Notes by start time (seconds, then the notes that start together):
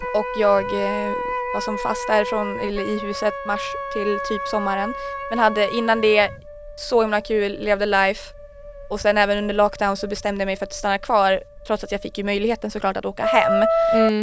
0.00 B4
2.75 C#5
6.36 D5
13.19 E5